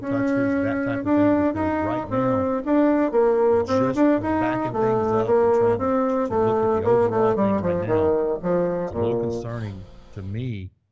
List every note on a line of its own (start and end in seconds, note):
0.00 1.04 C#4
1.04 1.53 D4
1.53 2.06 D#4
2.10 2.62 C4
2.65 3.11 D4
3.11 3.64 A#3
3.67 3.93 C4
3.94 4.21 D4
4.21 4.72 D#4
4.72 5.25 A3
5.25 5.78 A#3
5.78 6.29 C4
6.29 6.81 A3
6.83 7.10 A#3
7.10 7.35 A3
7.35 7.61 G3
7.61 7.85 F3
7.85 8.38 D#3
8.42 8.91 F3
8.91 9.44 A#2